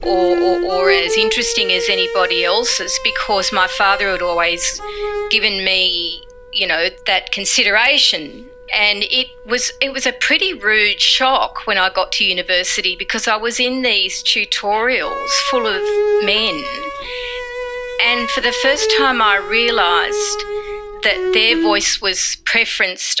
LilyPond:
\new Staff \with { instrumentName = "viola" } { \time 4/4 \tempo 4 = 88 f'4 g'8 a'8 ais'2 | c''2. gis'4 | b'1~ | b'1~ |
b'1~ | b'2 cis''4 gis'4 | cis''4 b'4. cis''8 b'8 a'8 | gis'2. fis'8 e'8 | }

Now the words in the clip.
or, or, or, as interesting as anybody else's because my father had always given me, you know, that consideration and it was it was a pretty rude shock when I got to university because I was in these tutorials full of men and for the first time I realized that their voice was preferenced